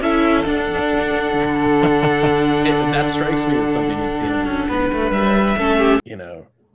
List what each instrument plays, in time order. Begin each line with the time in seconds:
0.00 cello C#4, viola E4, violin A4 E5
0.44 cello D4, viola D4, violin F#5
1.33 cello D3
4.26 cello D4
4.45 cello C#4
4.68 cello B3, violin B4
4.92 cello A3
5.11 cello G3, violin E5
5.57 cello A3, viola C#4, violin A4
5.78 violin G4